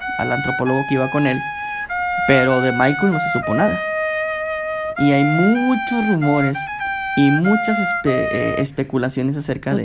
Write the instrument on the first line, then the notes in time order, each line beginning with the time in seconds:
trumpet
0.00 F#5
0.64 G#5
1.88 F5
2.49 F#5
3.11 F5
3.42 D#5
4.95 F5
5.54 G5
6.20 F5
6.53 G5
6.67 G#5
6.79 G5
7.43 F5
8.05 D#5